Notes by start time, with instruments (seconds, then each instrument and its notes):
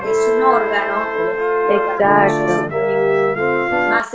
0.00 tuba A3, trombone E4, horn A4, trumpet C5
1.38 trombone F4
2.01 tuba D3, trombone A3, horn F4, trumpet D5
2.69 tuba G3, trombone A#3, horn G4, trumpet E5
3.34 tuba A3, trombone C4, horn F4, trumpet F5
3.70 tuba B3, trombone D4